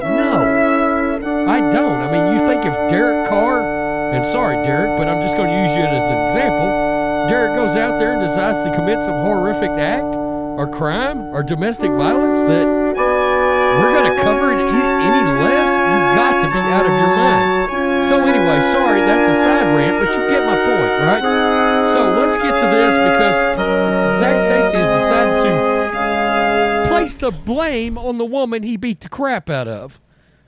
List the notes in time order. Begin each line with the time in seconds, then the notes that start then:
0.00 C#4 E4 A4 E5
1.20 D4 F#5
3.58 D3
11.77 D4 F#4
12.94 B3 D5 G#5
14.15 C#4 C#5
14.72 A5
15.34 F4 G#5
16.50 F#3 F#4 A5
17.68 C#4 F4 G#5
18.27 B4
18.84 D4 A#4
20.04 D#4 F#4 F#5
21.19 C4 D#4 G#4
22.38 C#4 F5
23.56 F#3 A#4 D#5
24.15 C4
24.42 A#3
24.73 G#3 C4 G#4
25.90 C#3 G#3 F5